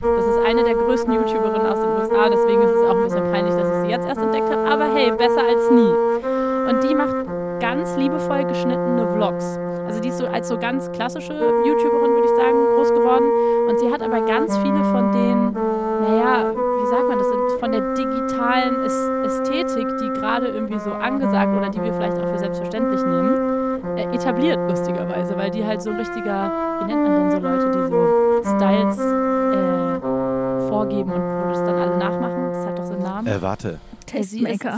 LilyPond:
\new Staff \with { instrumentName = "bassoon" } { \time 4/4 \tempo 4 = 58 ais4 a4 ais4 f4 | a4 ais4 c'4 f4~ | f2. ais4~ | ais4. a8 g4 a4 |
b4 c'2. | gis8 g8 f4 c'4 f4~ | f4 f'8 e'8 d'8 c'8 ais8 g8 | c'4 c4 f2 | }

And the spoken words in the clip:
Das ist eine der größten YouTuberinnen aus den USA, deswegen ist es auch ein bisschen peinlich, dass ich sie jetzt erst entdeckt habe. Aber hey, besser als nie. Und die macht ganz liebevoll geschnittene Vlogs. Also die ist so als so ganz klassische YouTuberin, würde ich sagen, groß geworden. Und sie hat aber ganz viele von den, naja, wie sagt man das, denn, von der digitalen Äs- Ästhetik, die gerade irgendwie so angesagt oder die wir vielleicht auch für selbstverständlich nehmen, äh, etabliert, lustigerweise, weil die halt so ein richtiger, wie nennt man denn so Leute, die so Styles äh, vorgeben und wo das dann alle nachmachen? Das hat doch so einen Namen. Äh, warte. Äh, Sie ist, Tastemaker.